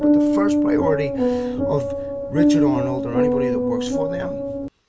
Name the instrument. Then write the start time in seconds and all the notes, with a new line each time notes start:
tuba
0.00 D4
0.79 C#4
1.18 B3
1.57 C#4
2.34 D4
2.73 C#4
3.14 B3
3.90 C#4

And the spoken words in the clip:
But the first priority of Richard Arnold or anybody that works for them